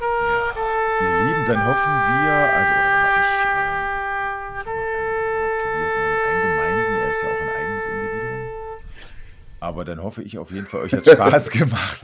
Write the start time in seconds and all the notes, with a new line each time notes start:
0.00 A#4
0.55 A4
1.53 G4
4.66 A4